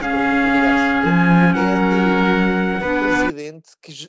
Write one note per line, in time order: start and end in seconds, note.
0.00 1.02 C#4
0.00 2.82 C#4
0.00 1.55 G#4
0.00 1.03 F5
1.04 1.54 F3
1.04 1.53 G#5
1.53 2.81 F#3
1.53 2.80 A#4
1.53 3.30 F#5
2.80 3.30 B3
2.80 3.30 D4
2.80 3.30 B4